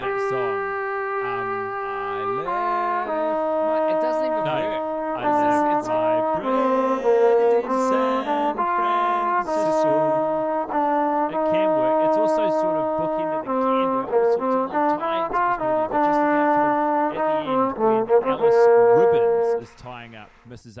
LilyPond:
\new Staff \with { instrumentName = "trombone" } { \time 4/4 \tempo 4 = 98 g'1 | f'4 dis'2.~ | dis'8 d'4 dis'4 c'4 ais8~ | ais8 c'4 d'8 f'4. dis'8~ |
dis'4. d'4 dis'4.~ | dis'2 c'4 ais8 c'8 | d'8 e'8 f'8 dis'8 d'2 | dis'8 c'8 a8 ais16 c'16 ais2 | }